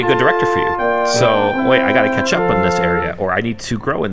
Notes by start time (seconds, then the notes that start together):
0.00 F4 A4 A5
0.77 A#3 D5 G5
1.18 E4
1.32 D4
1.52 C4 E4 C5
2.30 F3 A4 F5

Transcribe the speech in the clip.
a good director for you. So wait, I got to catch up on this area, or I need to grow in